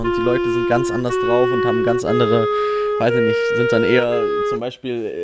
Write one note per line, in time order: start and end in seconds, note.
0.01 1.03 F4
1.06 2.03 F#4
2.03 3.05 G#4
3.06 4.07 A#4
4.08 4.59 G#4